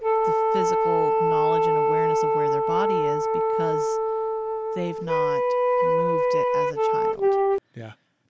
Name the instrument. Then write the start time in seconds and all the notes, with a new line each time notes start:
saxophone
0.00 A4
5.06 B4
6.73 A4
7.16 G4